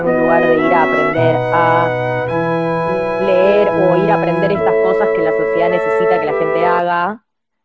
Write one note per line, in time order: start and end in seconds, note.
0.00 0.57 B3
0.00 1.16 B3
0.00 1.15 F#4
0.00 0.57 D#5
0.57 1.16 C#4
0.57 1.13 E5
1.14 2.28 B2
1.14 2.28 D#4
1.14 4.54 B4
1.14 2.27 F#5
2.28 2.85 E3
2.28 5.67 E4
2.28 4.54 G#5
2.87 3.41 F#3
3.41 3.69 G#3
3.70 4.55 E3
4.54 6.79 A3
4.54 6.26 C#5
4.54 6.79 E5
5.69 6.26 A4
6.26 6.79 G4
6.26 6.79 B4